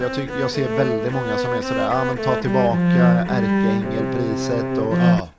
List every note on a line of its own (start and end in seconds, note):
0.00 0.27 C4
0.29 0.53 B3
0.53 1.07 A3
1.12 1.62 B3
1.62 1.89 C4
1.93 2.16 B3
2.16 2.44 A3
2.45 2.70 G3
2.70 3.25 F3
3.28 3.82 G3
3.84 4.90 C3
4.90 5.17 F3